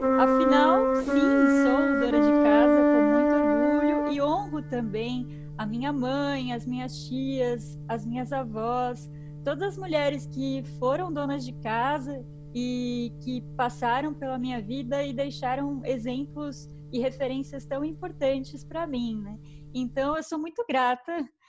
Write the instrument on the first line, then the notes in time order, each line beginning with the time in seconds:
bassoon
0.00 C4
1.05 C#4
2.09 D4
4.14 D3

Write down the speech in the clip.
Afinal, sim, sou dona de casa com muito orgulho e honro também a minha mãe, as minhas tias, as minhas avós, todas as mulheres que foram donas de casa e que passaram pela minha vida e deixaram exemplos e referências tão importantes para mim. Né? Então, eu sou muito grata